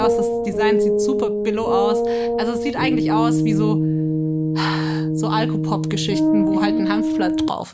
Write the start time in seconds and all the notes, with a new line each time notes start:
0.00 A#3
0.52 G#3
1.64 A#3
2.78 D#3
6.10 D#4